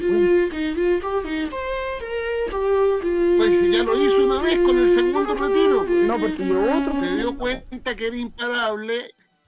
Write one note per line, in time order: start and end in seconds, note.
0.00 0.50 F4
0.51 0.75 D#4
0.75 1.00 F4
1.02 1.24 G4
1.24 1.49 D#4
1.51 2.00 C5
2.00 2.50 A#4
2.51 3.01 G4
3.02 3.86 F4
3.86 4.36 G4
4.40 5.14 F4
5.14 5.24 G4
5.24 5.37 G#4
5.38 5.87 G4
5.87 6.12 F4
6.12 6.37 D#4
6.38 7.38 C#4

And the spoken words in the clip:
puente. Pues si ya lo hizo una vez con el segundo retiro, pues. No, porque llevó otro Se dio cuenta que era imparable.